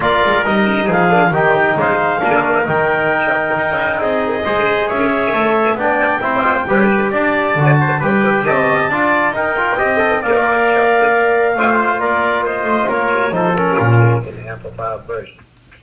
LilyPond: <<
  \new Staff \with { instrumentName = "clarinet" } { \time 4/4 \tempo 4 = 135 d''4 dis''4 f''4 g''4 | f''2 g''2~ | g''4 dis''2 e''4~ | e''4 g''2. |
a''2 g''4 a''4~ | a''4 g''2 f''4~ | f''2. d''4 | dis''4 cis''4 c''8 ais'4. | }
  \new Staff \with { instrumentName = "trumpet" } { \time 4/4 ais'2 gis'4 g'4 | c''4 ais'2.~ | ais'4 gis'4 c''4 cis''4~ | cis''4 d''4 c''4 b'4 |
d''4. c''8 b'4 dis''4 | d''4 ais'4 dis''4 d''4~ | d''2 c''4 ais'4 | c''4 ais'4 a'4 f'4 | }
  \new Staff \with { instrumentName = "trombone" } { \time 4/4 f'4 dis'4. d'8 dis'4~ | dis'4 d'4 dis'2~ | dis'2 gis'2 | a'4 d'4 e'8 f'8 g'4~ |
g'4 fis'4 g'2 | f'4 dis'8 f'8 g'8 a'8 ais'4~ | ais'2 f'2~ | f'2 dis'8 cis'4. | }
  \new Staff \with { instrumentName = "double bass" } { \time 4/4 ais8 gis8 g4 f4 dis4 | gis4 ais4 dis2 | dis'4 c'4 gis4 cis'4 | a4 b4 c'4 g4 |
d'4 d4 g4 c'4 | d'4 dis'4 c'4 ais4~ | ais2 a4 ais4~ | ais8 a8 ais4 f4 ais,4 | }
>>